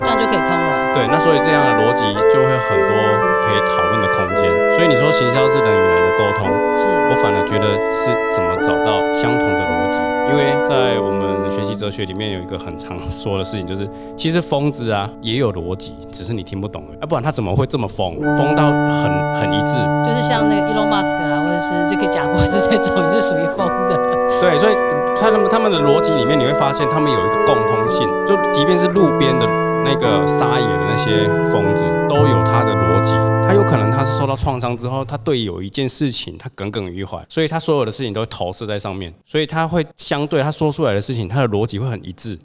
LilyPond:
<<
  \new Staff \with { instrumentName = "trumpet" } { \time 4/4 \tempo 4 = 56 c''4 d''4 e''4 d''4 | e''4 c''4 b'4 e''4 | fis''2 e''2~ | e''1~ |
e''4 fis''2.~ | fis''2 d''2 | e''4 cis''4 d''4 cis''4 | b'2 a'2 | }
  \new Staff \with { instrumentName = "horn" } { \time 4/4 g'2 c''2 | b'4 a'4 gis'4 a'4~ | a'4 b'2 a'4~ | a'1~ |
a'1~ | a'8 b'8 cis''4 b'2~ | b'4 a'4. gis'8 a'4~ | a'4 gis'4 e'2 | }
  \new Staff \with { instrumentName = "trombone" } { \time 4/4 e'4 d'4 a'2 | e'2 d'4 e'4 | d'2. cis'4~ | cis'1~ |
cis'4 d'2.~ | d'4 cis'4 fis'2 | e'2 d'4 e'4 | fis'4 e'8 d'8 c'2 | }
  \new Staff \with { instrumentName = "tuba" } { \time 4/4 c'4 b4 a8 g8 fis4 | gis4 a4 b4 cis'4 | d'4 b4 g4 a4~ | a1~ |
a4 d2 d'4~ | d'4 ais4 b4. a8 | gis4 a8 gis8 fis4 e4 | d4 e4 a,2 | }
>>